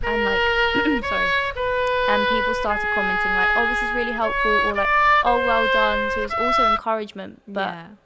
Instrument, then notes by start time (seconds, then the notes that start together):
oboe
0.02 A#4
1.01 C#5
1.55 B4
2.68 G#4
4.22 C#5
4.74 D5
5.25 C5
6.29 E5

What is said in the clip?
and like sorry and people started commenting like oh this is really helpful or like oh well done so it was also encouragement but yeah.